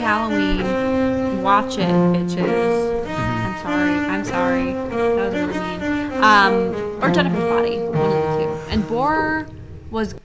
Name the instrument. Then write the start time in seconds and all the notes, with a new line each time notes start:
double bass
0.00 D#4
0.28 D4
0.60 C4
1.80 F3
2.46 A#3
3.05 D#4
3.66 D4
4.29 C4
4.91 A#3
5.33 D4
5.50 D#4
5.80 D4
6.10 C4
6.41 A#3
6.72 G#3
7.04 F3
7.34 A#3
7.94 D#3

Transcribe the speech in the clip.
Halloween. Watch it, bitches. Mhm. I'm sorry. I'm sorry. That was really mean. Um, or Jennifer's Body, one of the two. And Bore was